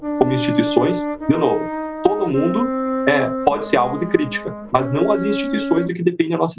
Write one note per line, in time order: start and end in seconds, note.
0.00 1.18 D4
1.19 2.32 D#4
2.32 3.50 C4
3.50 4.67 G#3
4.73 5.89 C#4